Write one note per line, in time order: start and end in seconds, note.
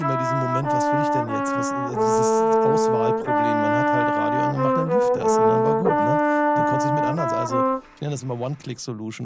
0.00 0.63 E4
0.63 1.27 D4
1.27 1.92 C#4
1.94 3.25 A3
3.25 4.55 D4
4.55 4.86 C4
4.86 5.19 B3
5.19 5.85 A3
5.87 7.17 D4
7.17 7.48 E4
7.48 7.81 C4